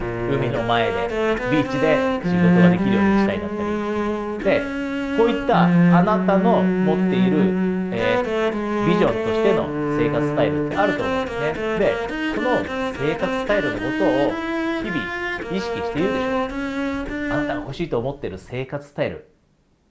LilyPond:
\new Staff \with { instrumentName = "cello" } { \time 4/4 \tempo 4 = 109 ais,4 ais4 a8 b8 c'4 | f4 g4 gis2 | cis'2 f4 fis4~ | fis2~ fis8 b8 a8 gis8~ |
gis8 a4 d2 d'8 | c'8 ais8 a8 ais8 dis'8 d'8 c'8 ais8 | c'8 d'8 dis'4 e'4 f'4 | ais4 c'4 cis'4 d'4 | }